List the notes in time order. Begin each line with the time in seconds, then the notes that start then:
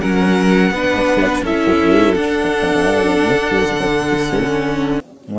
0.00 F#3 C#4 A#4 F#5
0.71 B3 D4 B4
1.42 C#4 E4 A4 E5
2.14 D4 F#5
3.63 D3
4.29 C#4